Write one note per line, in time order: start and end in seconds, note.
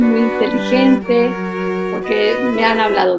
0.00 0.51 B3
0.00 1.02 D4
0.00 0.49 F#4
0.00 1.02 B4
0.49 1.01 G3
0.49 1.00 B4
1.01 2.02 F#3
1.01 2.53 F#4
1.01 2.01 A#4
1.01 2.03 C#5
2.01 2.54 B3
2.01 3.02 B4
2.01 2.52 D#5
2.52 2.79 A#3
2.52 3.02 G#4
2.52 3.02 E5
2.81 3.02 G#3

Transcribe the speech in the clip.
muy inteligente, porque me han hablado